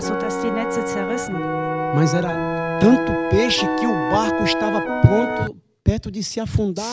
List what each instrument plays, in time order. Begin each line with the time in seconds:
0.00 tuba F#3, trombone C#4, horn A#4, trumpet F#5
1.28 tuba D#3, trombone F#4, horn B4
2.24 trombone E4, trumpet G#5
2.31 tuba E3
2.91 tuba E4
3.56 tuba D#4, trombone F#4, trumpet A5
4.20 trombone E4, tuba E4, trumpet G#5
4.86 tuba B3, trombone D#4, trumpet F#5
5.18 horn A4